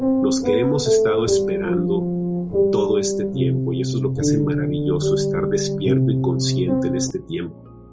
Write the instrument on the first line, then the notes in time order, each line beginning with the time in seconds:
tuba
0.00 C4
0.43 B3
0.84 A3
1.26 G3
1.64 F3
2.52 G3
3.33 C3
4.18 D3
5.00 G3
5.84 C3
6.67 C4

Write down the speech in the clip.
los que hemos estado esperando todo este tiempo y eso es lo que hace maravilloso estar despierto y consciente en este tiempo.